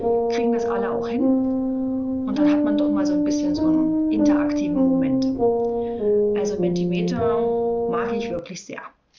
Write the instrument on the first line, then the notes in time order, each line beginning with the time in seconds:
tuba
0.00 A#3
1.19 C4
2.35 D4
3.57 D#4
4.18 D4
4.75 C4
5.38 A#3
5.98 G#3
6.57 F3
7.17 A#3